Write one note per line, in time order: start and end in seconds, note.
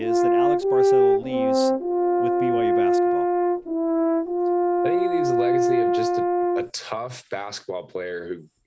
0.00 0.60 F4
0.60 1.20 G4
1.22 1.80 C4
1.80 3.61 F4
3.65 4.25 E4
4.25 6.67 F4